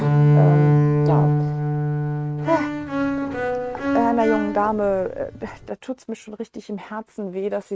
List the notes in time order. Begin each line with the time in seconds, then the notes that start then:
0.00 D3
2.45 D4
2.87 C#4
3.33 B3
3.78 C#4
4.19 D4